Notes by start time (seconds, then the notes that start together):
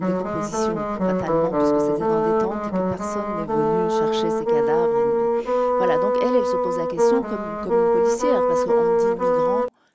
0.00 F#3
0.23 G#3
0.52 A3
0.74 G#3
0.98 F#3
1.25 E3
1.50 D3
1.99 A3
2.48 G#3
2.71 F#3
2.98 G#3
3.46 A3
4.44 A#3
5.44 B3
6.96 A#3
7.21 G#3
7.68 A#3
8.19 B3
8.66 A#3
9.17 B3